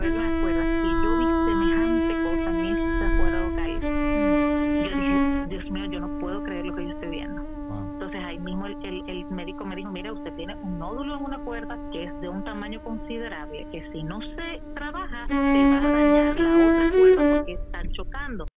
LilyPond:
\new Staff \with { instrumentName = "viola" } { \time 4/4 \tempo 4 = 110 e'1~ | e'2. d'4~ | d'4 cis'4 d'2~ | d'1~ |
d'1~ | d'1~ | d'1 | cis'4 d'4 e'4 fis'8 d'8 | }